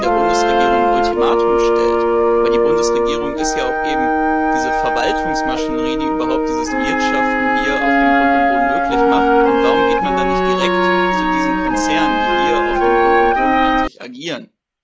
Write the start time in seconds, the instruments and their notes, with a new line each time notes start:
0.00 bassoon A3, clarinet F4, oboe C5, flute F5
1.11 bassoon A#3, oboe A#4, flute D5
3.32 bassoon D#4, clarinet D#4, flute G5
5.55 flute A#4
6.65 bassoon C4, oboe G#4, flute G#5
7.78 clarinet C#4, bassoon C#4, flute F5
8.88 bassoon A#3, oboe A#4, flute F#5
9.44 oboe C5, flute G#5
9.99 bassoon F#3, clarinet F#4, oboe C#5
10.58 clarinet F4, flute A#5
11.11 clarinet D#4
11.69 bassoon G#3, oboe C5, flute G#5
12.25 clarinet F4
12.75 bassoon A#3, oboe C#5, flute G5
13.34 bassoon C4, clarinet D#4, oboe D#5